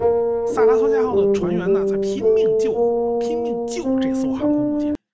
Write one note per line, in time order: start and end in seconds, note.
0.00 0.55 A#3
0.55 1.10 A3
1.11 1.39 G3
1.40 1.64 F3
1.64 2.19 G3
2.20 2.74 A3
2.74 3.83 A#3
3.83 4.38 C4
4.40 4.95 D4